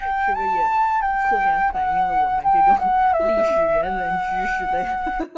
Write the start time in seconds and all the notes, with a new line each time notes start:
0.00 G5
0.34 A5
1.01 G5
1.71 F#5
2.43 G5
2.79 F#5
3.13 E5
3.82 F#5